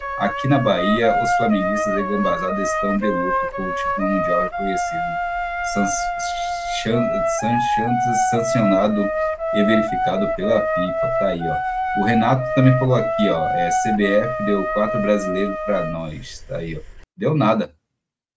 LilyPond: \new Staff \with { instrumentName = "flute" } { \time 4/4 \tempo 4 = 120 cis''4. dis''8 f''4 dis''4 | cis''4 dis''4 c''4 cis''4 | dis''4 f''2.~ | f''4.~ f''16 e''4 gis''4 fis''16~ |
fis''8. e''4 dis''4 e''4 fis''16~ | fis''16 e''8 dis''4 e''4 fis''4~ fis''16~ | fis''8. dis''4 e''4 fis''4~ fis''16 | dis''1 | }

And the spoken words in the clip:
Aqui na Bahia, os flamenguistas de Gambazada estão de luto com o título mundial reconhecido, sancionado e verificado pela FIFA, tá aí, ó. O Renato também falou aqui, ó, é, CBF deu quatro brasileiros para nós, tá aí, ó. Deu nada.